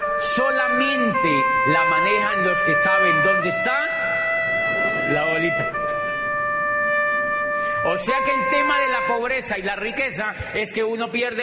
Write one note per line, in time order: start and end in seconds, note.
0.00 1.13 D5
1.13 2.29 C5
2.29 3.41 D5
3.41 5.72 E5
5.73 8.03 D5
8.07 9.22 C5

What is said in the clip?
solamente la manejan los que saben dónde está la bolita. O sea que el tema de la pobreza y la riqueza es que uno pierde